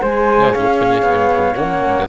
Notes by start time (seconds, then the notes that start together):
0.00 G#3 G#4 C5 G#5
0.52 C#4 C#5 F5
1.02 B3
1.54 A#3 C#4 F#5